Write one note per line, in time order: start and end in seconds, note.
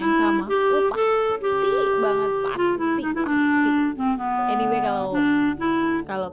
0.00 0.44 E4
0.47 0.93 G4
0.93 1.40 A4
1.40 2.55 G4
2.55 2.77 F4
2.77 3.00 E4
3.01 3.12 D#4
3.14 3.25 E4
3.25 3.95 D4
3.95 4.16 C4
4.16 5.10 B3
5.10 5.56 D4
5.57 6.03 E4